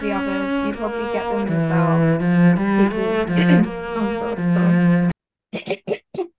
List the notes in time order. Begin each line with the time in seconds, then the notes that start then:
0.00 C#4
0.74 A#3
1.48 E3
2.20 F3
2.56 G3
2.91 A3
3.28 F3
3.64 A#3
4.36 F3